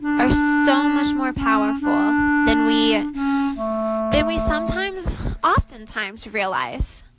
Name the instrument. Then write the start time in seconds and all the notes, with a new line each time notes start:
clarinet
0.00 D4
1.34 C#4
1.79 D4
3.12 C#4
3.54 A3